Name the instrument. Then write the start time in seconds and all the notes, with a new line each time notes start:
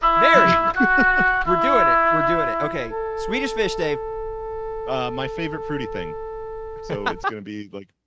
oboe
0.01 E4
0.74 F#4
1.45 E4
2.89 A4